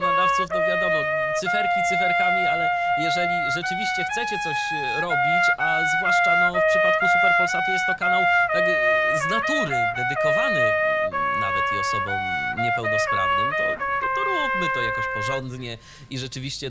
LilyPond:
\new Staff \with { instrumentName = "trumpet" } { \time 4/4 \tempo 4 = 124 cis''4 dis''2 f''4~ | f''2.~ f''8 fis''8~ | fis''8 gis''2 f''4 fis''8~ | fis''8 f''4 dis''4 f''4 fis''8~ |
fis''8 f''4 dis''4. cis''8 dis''8 | f''8 fis''8 dis''2 cis''4~ | cis''4 fis''4 f''8 dis''8 cis''4 | dis''8 cis''8 c''2. | }